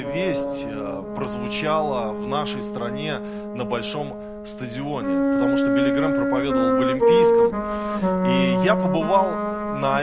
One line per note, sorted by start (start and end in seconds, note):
0.00 0.99 C#3
0.99 4.99 G#3
4.99 6.47 C#4
6.47 6.97 C4
6.99 7.49 A#3
7.50 8.00 G#3
8.00 8.99 F#3
8.99 9.99 G#3